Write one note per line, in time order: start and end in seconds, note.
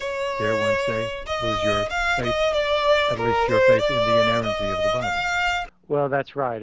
0.00 1.25 C#5
1.26 1.89 D#5
1.89 2.21 F5
2.23 2.53 D#5
2.53 3.16 D5
3.18 3.49 A#4
3.49 3.78 C5
3.78 4.42 D5
4.43 5.01 D#5
5.01 5.64 F5